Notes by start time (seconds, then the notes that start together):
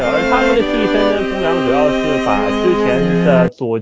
0.00 A3 C4 C5 F5
0.57 B3 D4 G4 D5
1.15 C4 D#5
2.34 G#3 G#4
2.92 F3